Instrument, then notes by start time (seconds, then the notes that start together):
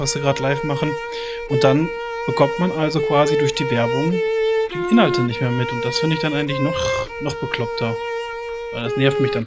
violin
0.01 A#4
1.48 A4
1.78 A#4
2.96 A4
3.54 A#4
4.10 A4
4.70 F4
5.29 A#4
6.47 C5
7.07 A#4
8.83 G#4